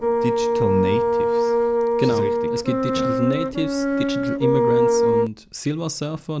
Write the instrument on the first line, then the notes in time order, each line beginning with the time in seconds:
bassoon
0.00 A#3
2.63 C4
3.53 C#4
4.39 A#3